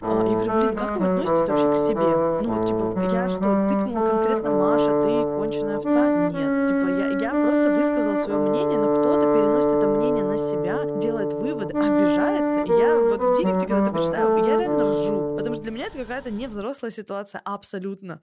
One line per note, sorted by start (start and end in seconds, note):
0.02 0.47 A2
0.47 0.71 A3
0.75 0.98 G#3
0.98 1.23 F#3
1.23 1.47 E3
1.47 1.94 D3
1.94 2.42 E3
2.45 2.94 A2
2.94 3.39 F#3
3.39 3.88 G3
3.94 4.41 A3
4.41 5.83 D3
5.83 6.32 D4
6.32 7.29 C#4
7.30 8.27 D4
8.28 11.70 D3
11.72 12.67 D4
12.67 13.16 A#3
13.18 13.42 B3
13.42 13.66 F#3
13.68 13.91 G3
13.91 14.15 E3
14.15 14.63 A3
14.63 15.60 D3